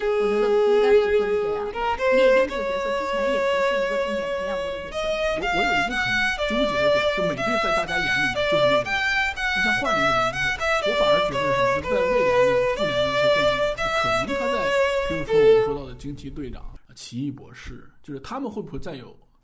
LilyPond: \new Staff \with { instrumentName = "violin" } { \time 4/4 \tempo 4 = 122 gis'2.~ gis'8 ais'8 | c''4 cis''2.~ | cis''2 dis''4 f''4 | fis''4 d''2 e''4 |
fis''4 d''4 g''4 fis''4 | e''4 fis''8 e''8 d''4 cis''4 | b'2 d''2 | e''4 cis''2 a'4 | }